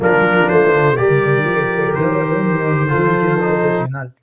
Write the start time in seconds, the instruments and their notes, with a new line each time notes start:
0.00 tuba A#3, trombone D4, horn F4, trumpet A#4
0.49 tuba A3, trumpet C5
0.96 tuba G3, trombone G4, horn A#4, trumpet D5
1.44 tuba F3
1.94 tuba D#3, trumpet C5
2.88 tuba F3, trombone F4, horn A4
3.40 trombone D#4